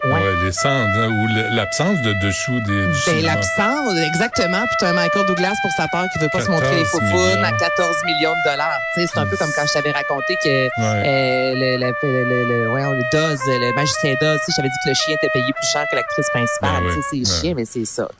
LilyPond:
\new Staff \with { instrumentName = "trumpet" } { \time 4/4 \tempo 4 = 112 d''4 e''4 fis''4 e''4~ | e''4 d''4 e''4 fis''4 | e''4 d''4 g''4 fis''8 e''8 | d''4 e''4 d''4 f''4 |
e''4 d''2 dis''4 | f''4. dis''8 d''2 | dis''4 c''4 dis''4 fis''4 | dis''4 e''4 d''4 cis''4 | }